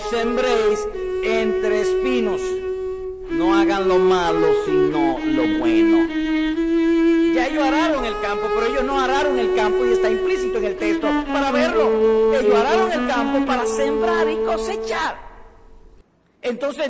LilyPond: \new Staff \with { instrumentName = "viola" } { \time 4/4 \tempo 4 = 128 gis'2 fis'2~ | fis'2. e'4 | fis'4 gis'4 fis'8 e'8 dis'4 | e'4 dis'4 e'2 |
dis'4 gis'2 fis'4~ | fis'2. e'8 d'8 | cis'8 b8 a4. gis8 a8 b8 | cis'8. b16 a2. | }